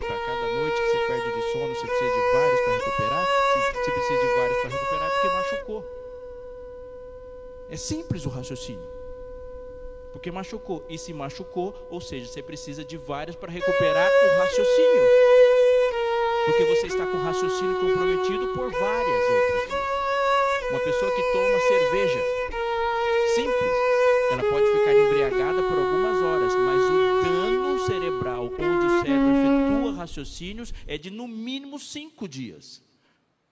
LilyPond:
\new Staff \with { instrumentName = "violin" } { \time 4/4 \tempo 4 = 64 ais'2 b'4 cis''4 | b'4 cis''4 b'2~ | b'1~ | b'2~ b'8 cis''4 b'8~ |
b'4 ais'4 fis'2 | b'4 cis''4 b'2 | ais'4 b'4 gis'4 fis'4~ | fis'2~ fis'8 f'8 cis'4 | }